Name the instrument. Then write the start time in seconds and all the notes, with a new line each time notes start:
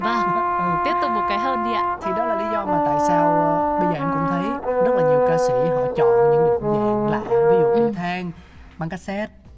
trombone
0.00 F4
2.01 E4
2.65 D4
3.97 C#4
4.64 B3
5.94 A#3
6.59 G#3
7.26 A#3